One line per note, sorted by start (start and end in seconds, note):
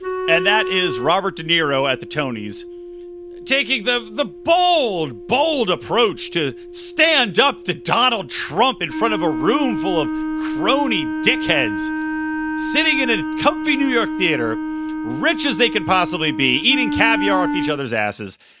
0.00 1.11 F#4
1.11 8.87 F4
8.87 16.65 D#4
16.66 17.77 D4